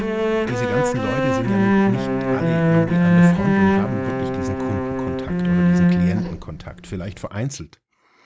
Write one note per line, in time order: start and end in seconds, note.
0.00 0.48 A3
0.50 0.96 B3
0.96 1.44 C4
1.45 1.93 G3
1.93 2.39 C3
2.39 2.87 E3
2.90 3.36 F3
3.36 3.83 G3
3.83 5.27 C3
5.28 6.24 F3